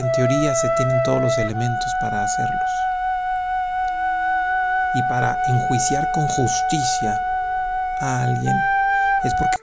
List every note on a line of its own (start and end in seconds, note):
0.00 1.50 E5
1.51 8.44 F#5
8.45 9.19 G5
9.19 9.56 F#5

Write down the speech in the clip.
en teoría se tienen todos los elementos para hacerlos. Y para enjuiciar con justicia a alguien es porque